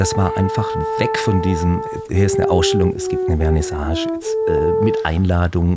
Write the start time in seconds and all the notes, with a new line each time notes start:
0.00 A4
2.13 G4
2.95 F#4
3.39 G4
3.59 F#4
3.81 E4
4.22 A4